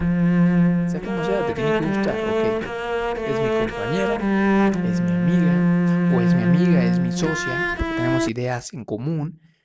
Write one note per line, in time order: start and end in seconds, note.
0.00 1.03 F3
1.04 1.56 A#3
1.56 1.83 A3
1.84 2.08 G3
2.08 2.61 A3
2.65 3.16 A#3
3.16 3.68 A3
3.69 4.19 A#3
4.19 4.72 G3
4.73 7.23 F3
7.25 7.76 F4
7.76 8.29 E4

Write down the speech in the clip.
Sea como sea, te tiene que gustar, ok. Es mi compañera, es mi amiga, o es mi amiga, es mi socia, porque tenemos ideas en común.